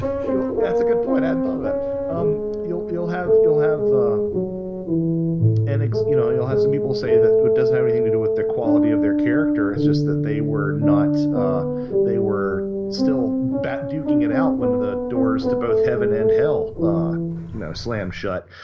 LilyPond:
\new Staff \with { instrumentName = "tuba" } { \time 4/4 \tempo 4 = 111 cis'8 c'8 ais4 c'4 cis'4 | gis2 a4 gis4 | fis4 e4 a,4 a4 | gis4 a2. |
d'2 d2 | d'4 b4 g2 | c'4 cis'4 d'8 c'8 b4 | c'8 b8 a8 gis8 a4 e4 | }